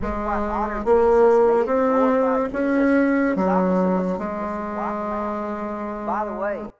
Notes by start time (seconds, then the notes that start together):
0.02 G#3
0.84 A#3
1.66 C4
2.52 C#4
3.35 F#3
4.18 G#3